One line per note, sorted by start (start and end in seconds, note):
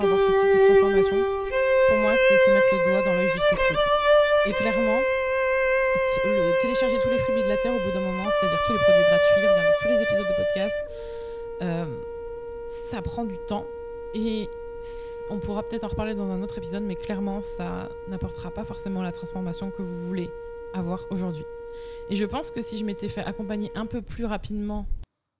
0.00 1.50 G4
1.50 3.37 C5
3.37 3.56 D5
3.56 3.74 C5
3.74 4.49 D5
4.51 8.24 C5
8.24 10.86 D5
10.86 23.99 A#4